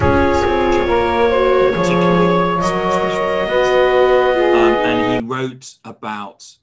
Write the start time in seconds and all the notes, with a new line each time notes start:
0.00 C#4 F4 G#4 C#5
0.44 C4
0.86 A#3 A#4
1.28 F#4 C5
1.72 F3 G#4 C#5
2.60 F#3 A#4 D#5
3.46 B3 F#4 B4
4.34 F4 G#4
4.77 D#4